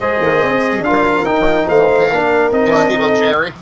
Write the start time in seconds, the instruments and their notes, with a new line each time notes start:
0.00 tuba G#3, trombone G#4, horn C5, trumpet D#5
0.21 tuba A#3
0.42 tuba C4
0.80 tuba D4, trombone F4, trumpet F5
0.87 horn A#4
1.25 tuba D#4, trombone D#4, trumpet G5
1.68 tuba A3, horn C5, trumpet F5
2.10 tuba A#3, trombone D4, horn A#4
2.51 tuba C4, trombone D#4, trumpet D#5
2.72 trombone D4
2.92 trombone D#4, horn A4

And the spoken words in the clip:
you know the Steve Perry with a perm was okay. and But Steve Cherry.